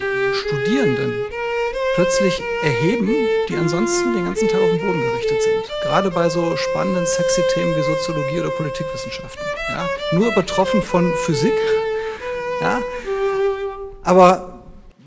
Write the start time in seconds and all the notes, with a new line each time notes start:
0.00 G4
0.43 G#4
1.30 A#4
1.73 C5
2.37 A#4
3.06 A4
3.50 F4
4.35 A4
4.78 A#4
5.22 A4
5.68 D5
6.10 C5
9.36 D5
9.56 E5
9.78 C#5
9.98 D5
10.21 E5
10.47 D5
10.63 C5
10.88 B4
11.30 A4
12.20 B4
13.03 G4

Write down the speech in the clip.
Studierenden plötzlich erheben, die ansonsten den ganzen Tag auf den Boden gerichtet sind. Gerade bei so spannenden, sexy Themen wie Soziologie oder Politikwissenschaften. Ja? Nur übertroffen von Physik. Ja? Aber